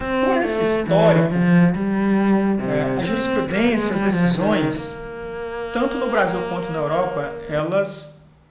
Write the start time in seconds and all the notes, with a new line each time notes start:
0.00 C4
0.42 A3
0.87 E3
1.30 F3
1.75 G3
2.58 C3
3.05 C4
3.50 A#3
3.72 G#3
3.93 G3
4.12 F3
4.35 D#3
4.76 A#3